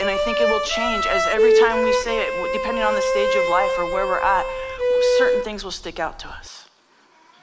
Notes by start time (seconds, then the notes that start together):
0.00 D5
0.69 E5
1.36 A4
1.70 B4
2.06 C5
4.78 B4